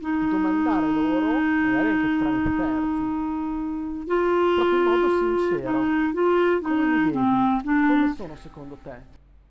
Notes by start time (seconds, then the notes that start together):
0.00 D#4
4.07 F4
5.62 D#4
6.13 F4
6.60 D#4
7.11 C4
7.63 D4